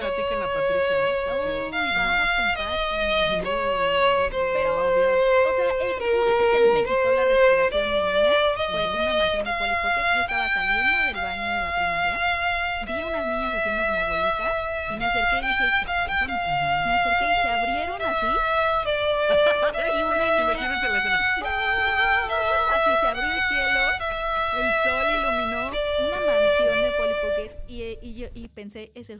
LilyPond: \new Staff \with { instrumentName = "violin" } { \time 4/4 \tempo 4 = 70 cis''2 f''4 dis''4 | cis''4 c''2 ais'4 | c''4 d''4 dis''4 f''4 | g''4 f''2 e''4~ |
e''4. f''8 g''8 f''16 g''16 f''4~ | f''4 e''4 d''4 e''4 | fis''4 g''4 e''4 fis''4 | e''2 d''2 | }